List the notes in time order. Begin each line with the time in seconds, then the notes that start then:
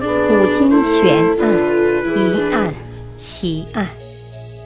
0.00 B3 D4 G#4 D5
0.69 A3 E4 A4 C5
1.36 D3 F4 B4
2.03 E3 E4 G#4
2.36 D4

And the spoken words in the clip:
《古今悬案、疑案、奇案》，